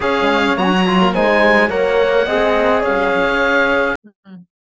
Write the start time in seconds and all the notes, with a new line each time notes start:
0.00 C#4 G#4 C#5 F5
0.57 F#3 F#4 A#5
0.86 F4
1.12 G#3 D#4 C5 G#5
1.69 A#3 A#4 C#5 F#5
2.25 C4 G#4 D#5
2.80 C#4 C#5 F5